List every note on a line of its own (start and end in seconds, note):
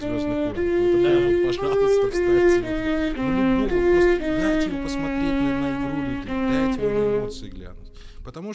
0.00 0.52 D4
0.55 1.57 F4
1.57 2.09 G4
2.12 2.62 F4
2.62 3.14 D#4
3.15 3.67 C4
3.68 4.20 F4
4.20 4.69 D#4
4.69 6.25 C#4
6.27 6.78 C4
6.78 7.30 G#3